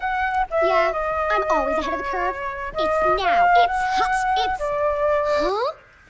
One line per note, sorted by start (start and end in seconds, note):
0.00 0.46 F#5
0.50 0.92 E5
0.92 1.81 D#5
1.81 2.73 C#5
2.73 3.19 D#5
3.23 3.66 F5
3.66 4.58 F#5
4.59 5.49 D5